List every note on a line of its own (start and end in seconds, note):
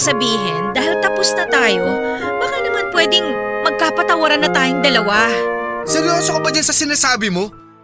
0.00 0.73 C#3
0.00 0.75 F4
0.00 0.76 G#4
0.00 0.73 C#5
0.74 1.46 G#3
0.74 1.49 D#4
0.74 1.47 C5
0.74 1.48 G#5
1.46 1.82 A#3
1.46 1.83 C#4
1.46 2.19 A#4
1.46 2.20 F#5
1.83 2.20 C4
1.83 2.19 D#4
2.19 2.93 C#4
2.19 2.56 F4
2.19 2.52 G#4
2.19 2.93 F5
2.52 2.93 G4
2.52 2.89 A#4
2.93 4.38 G#3
2.93 5.12 G#4
2.93 5.12 C5
2.93 4.40 D#5
4.38 5.11 F3
4.38 5.11 F5
5.11 5.84 A#3
5.11 5.85 F4
5.11 6.59 A#4
5.11 5.84 D5
5.84 6.57 D#3
5.84 6.60 G4
5.84 6.60 D#5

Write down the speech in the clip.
sabihin, dahil tapos na tayo, baka naman pwedeng magkapatawaran na tayong dalawa. Seryoso ka ba dyan sa sinasabi mo?